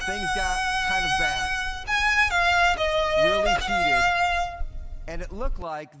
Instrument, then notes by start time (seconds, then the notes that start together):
violin
0.00 F#5
1.87 G#5
2.30 F5
2.77 D#5
3.45 F5
3.60 F#5
3.68 F5